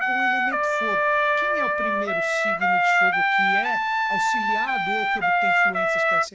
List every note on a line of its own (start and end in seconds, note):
0.00 0.51 F#5
0.51 2.06 D5
2.06 2.58 E5
2.60 3.12 F5
3.12 3.64 G5
3.64 4.67 A5
4.67 5.19 G5
5.21 5.73 F5
5.73 6.26 E5